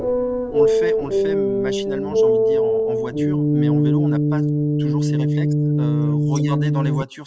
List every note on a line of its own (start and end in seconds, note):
0.00 0.52 B3
0.52 1.03 A3
1.09 2.10 G3
2.10 3.11 A3
3.11 6.99 D3